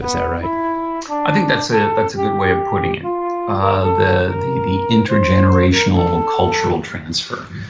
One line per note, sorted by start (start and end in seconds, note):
0.00 0.40 B3
0.40 1.03 E4
1.06 1.69 D4
1.70 2.12 A4
2.12 2.97 G4
2.99 3.60 F4
3.60 3.79 A#4
3.79 4.22 A4
4.25 5.07 A#4
5.07 5.70 C5
5.70 5.92 A#4
5.92 6.75 A4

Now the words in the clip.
Is that right? I think that's a that's a good way of putting it. Uh, the, the the intergenerational cultural transfer,